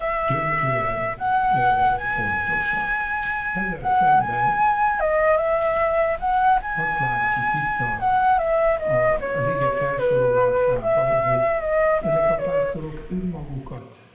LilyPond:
\new Staff \with { instrumentName = "flute" } { \time 4/4 \tempo 4 = 150 e''2. fis''4~ | fis''4 gis''2.~ | gis''4. fis''4 gis''4.~ | gis''8 dis''4 e''2 fis''8~ |
fis''8 gis''2.~ gis''8 | fis''4 e''4 dis''4 cis''4~ | cis''4 b'2 e''4~ | e''4 dis''4 e''4 cis''4 | }